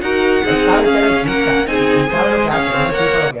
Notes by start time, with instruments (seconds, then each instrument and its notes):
0.00 cello D#4, viola F#4, violin A#4 F#5
0.44 cello C4, viola D#4, violin G#4
0.84 cello C#4, viola C#4, violin F5
1.24 cello A#3, violin A#4 F#5
1.66 cello C4, viola D#4, violin G#4 G#5
2.06 cello G#3, viola G#4, violin C5
2.50 cello C#4, violin C#5 F5
2.73 cello C4
2.90 cello A#3, viola A#4, violin F#5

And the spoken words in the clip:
él sabe ser artista, él, él sabe lo que hace, él nació para lo que